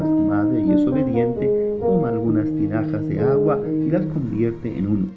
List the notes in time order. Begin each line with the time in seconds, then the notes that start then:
0.00 D#4
0.67 D4
0.91 C4
1.13 A#3
1.35 G#3
1.81 A#3
2.25 D#3
3.17 G#3
3.62 D#3